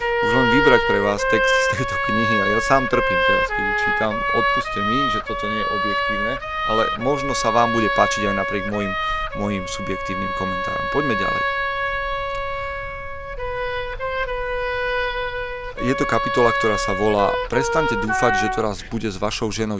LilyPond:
\new Staff \with { instrumentName = "oboe" } { \time 4/4 \tempo 4 = 103 ais'2 c''4 cis''4~ | cis''4 c''4 gis'4 cis''4 | dis''4 cis''2 dis''4 | cis''2. dis''4 |
cis''1~ | cis''2. b'4 | c''8 b'2~ b'8 cis''4~ | cis''4. b'8 ais'4 fis'4 | }